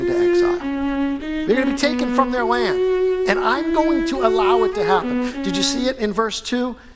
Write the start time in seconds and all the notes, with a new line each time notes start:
0.00 F4
0.60 C#4
1.21 D#4
1.51 C#4
1.81 B3
2.37 F#4
3.55 E4
4.14 F#4
4.72 G#4
5.02 B3
5.33 C#4